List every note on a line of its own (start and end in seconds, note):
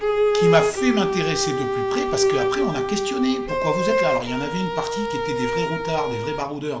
0.00 0.73 G#4
0.75 3.48 G4
3.48 4.21 C5
4.25 6.42 A#4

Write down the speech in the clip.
qui m'a fait m'intéresser de plus près, parce qu'après on a questionné pourquoi vous êtes là? Alors il y en avait une partie qui était des vrais routards, des vrais baroudeurs,